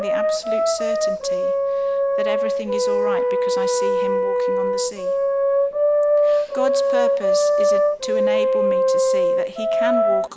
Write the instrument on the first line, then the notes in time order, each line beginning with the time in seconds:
horn
0.00 D#5
0.42 E5
0.79 D#5
1.19 C#5
2.66 B4
4.95 C#5
5.71 D5
6.48 C#5
7.20 D5
7.99 C5
9.55 E5